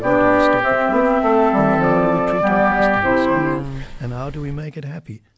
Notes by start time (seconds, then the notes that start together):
0.00 B3 D4 G4 D5
0.60 C4 E5
0.90 B3
1.22 A3 A4
1.52 G3
1.78 F3 D5
2.40 G3 B3 G4
3.01 C3 E4 C5